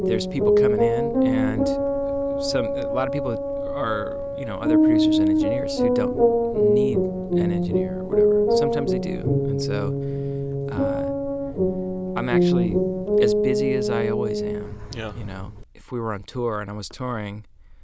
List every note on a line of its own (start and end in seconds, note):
0.00 0.38 F#3
0.39 0.77 G#3
0.77 1.14 A#3
1.14 1.52 C4
1.57 4.64 C#4
4.64 5.40 D#4
5.40 5.77 C#4
5.77 6.15 B3
6.17 6.53 A#3
6.53 6.92 G#3
6.93 7.30 F#3
7.30 7.69 F3
7.71 8.10 F#3
8.10 8.47 G#3
8.47 8.85 A#3
8.85 9.24 F#3
9.26 10.77 C#3
10.77 11.53 C#4
11.57 12.30 F#3
12.30 12.68 F3
12.72 13.06 F#3
13.06 14.60 G#3